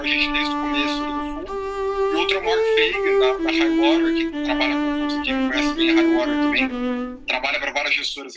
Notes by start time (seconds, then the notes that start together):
0.00 D4
1.47 G4
2.43 A4
2.92 G4
3.38 E4
4.32 D4
5.26 C4
5.53 D4
5.76 E4
6.24 D4
6.57 C4
6.69 B3